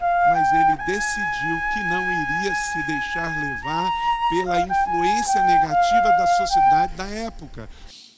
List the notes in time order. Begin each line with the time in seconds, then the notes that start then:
0.00 F5
0.34 G5
0.78 G#5
3.62 A#5
4.45 F5
4.68 G5
4.85 G#5
5.26 G5
5.68 F5
6.49 G5